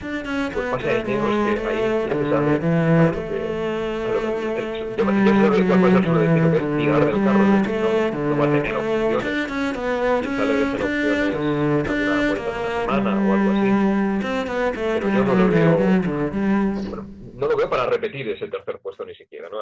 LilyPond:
\new Staff \with { instrumentName = "cello" } { \time 4/4 \tempo 4 = 114 d'8 cis'8 b8 a8 gis4 a4 | d4 e4 a2~ | a4. g4 fis4 e8~ | e8 d4 g4 a4 d8~ |
d8 a4 d'8 cis'8 b4 cis'8~ | cis'8 d'4 d4 d'4 ais8~ | ais8 g2~ g8 c'8 b8 | a8 g8 fis8 e8 fis8 d8 g4 | }